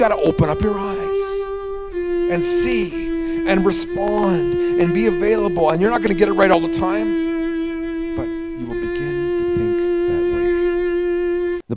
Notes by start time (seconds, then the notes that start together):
0.00 G4
1.91 F4
2.91 E4
3.88 F4
5.80 E4
8.70 F4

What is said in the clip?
got to open up your eyes and see and respond and be available and you're not going to get it right all the time but you will begin to think that way the